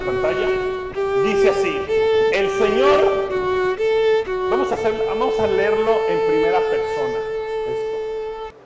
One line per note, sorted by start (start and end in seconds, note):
0.00 0.93 F#4
0.94 1.88 G4
1.88 2.35 A4
2.38 3.29 G4
3.29 3.77 F#4
3.77 4.25 A4
4.26 4.73 F#4
4.76 8.50 A4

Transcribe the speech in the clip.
pantalla. Dice así, el Señor, vamos a, hacer, vamos a leerlo en primera persona, esto.